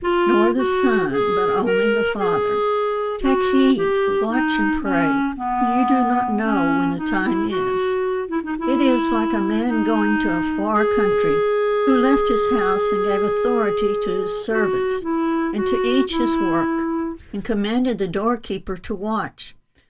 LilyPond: \new Staff \with { instrumentName = "clarinet" } { \time 4/4 \tempo 4 = 112 f'4 fis'4 gis'4 ais'4 | gis'2 fis'4 g'4 | dis'4 cis'4 b2 | cis'4 dis'8 e'8 fis'4. e'16 dis'16 |
e'2 dis'2 | gis'1~ | gis'2. fis'4 | e'4 fis'4 e'2 | }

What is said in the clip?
nor the Son, but only the Father. Take heed, watch and pray, for you do not know when the time is. It is like a man going to a far country, who left his house and gave authority to his servants and to each his work, and commanded the doorkeeper to watch.